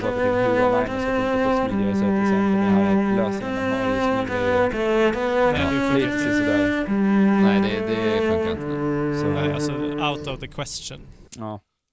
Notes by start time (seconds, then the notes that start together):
0.00 B3
0.86 C4
1.69 G3
3.41 C4
4.28 B3
4.72 A3
5.13 B3
5.57 C#4
6.00 D4
6.86 G3
7.69 A3
8.54 D3